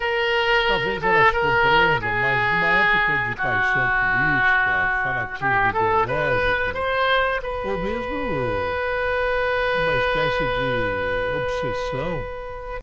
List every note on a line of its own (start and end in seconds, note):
0.00 1.00 A#4
1.01 1.32 A4
1.32 2.00 A#4
2.01 3.36 G#4
3.37 5.39 F#4
5.40 5.73 G4
5.73 6.06 A4
6.07 6.74 B4
6.74 7.41 C5
7.42 12.81 B4